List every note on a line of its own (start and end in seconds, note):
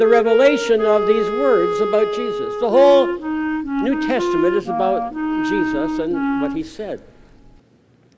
0.00 0.22 G#4
0.22 0.71 A#4
0.76 2.69 G#4
2.69 3.18 F4
3.18 3.63 D#4
3.63 3.87 C#4
3.88 4.12 D#4
4.14 4.63 F4
4.63 5.11 A#3
5.11 6.08 D#4
6.08 6.57 C#4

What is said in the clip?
the revelation of these words about Jesus. The whole New Testament is about Jesus and what he said.